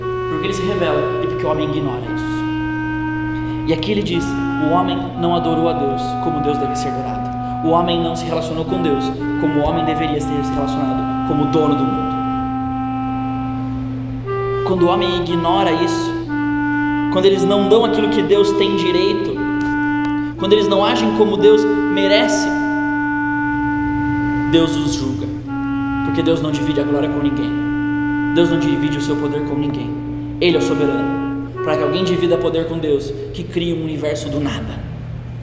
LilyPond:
\new Staff \with { instrumentName = "clarinet" } { \time 4/4 \tempo 4 = 59 fis'2 dis'2 | cis'4 b2.~ | b8 c'8 d'8 b8 c'2~ | c'2 g'8 f'8 e'4 |
d'4 c'8 d'8 e'4 d'4 | e'4 d'2.~ | d'4 cis'4 d'2~ | d'2 cis'4 fis'4 | }